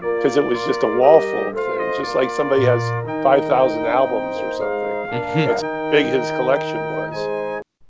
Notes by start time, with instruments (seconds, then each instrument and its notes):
0.00 trombone A#3, tuba A#3, horn F4, trumpet D5
0.50 trombone F4, horn A#4
0.80 tuba G#3
1.02 tuba G3, trombone G4, trumpet D#5
1.51 tuba A3, trombone F4, horn C5, trumpet F5
1.78 trumpet D#5
2.02 tuba A#3, horn A#4, trumpet D5
2.56 tuba A#2
3.04 tuba D#3, trombone D#4, trumpet G5
3.55 tuba D#4
3.82 tuba D4
4.06 tuba C4, horn C5
4.34 tuba A#3
4.59 tuba G#3, trumpet F5
5.09 tuba A#3, trombone D4, horn A#4
5.58 tuba D#3, trombone D#4, trumpet G5
7.11 tuba G#3, horn C5, trumpet G#5